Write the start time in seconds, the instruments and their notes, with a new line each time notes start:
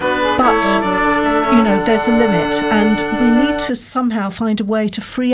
0.00 bassoon B3, cello D4, saxophone F#4, oboe B4
0.20 saxophone G#4
0.41 bassoon A3, cello E4, saxophone A4, oboe C#5
0.62 bassoon G3
0.80 bassoon F#3, cello D4, oboe D5
1.02 bassoon D3
1.22 bassoon A3, oboe E5
1.44 cello C#4
1.65 bassoon D3, cello D4, oboe F#5
3.31 bassoon D4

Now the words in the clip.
But you know, there's a limit, and we need to somehow find a way to free